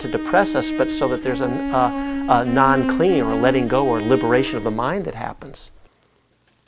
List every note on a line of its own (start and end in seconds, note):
0.00 1.21 D#4
1.22 2.43 C#4
2.45 3.06 C4
3.06 3.66 C#4
3.66 4.87 D#4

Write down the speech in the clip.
to depress us, but so that there's a, a, a non clinging or letting go or liberation of the mind that happens.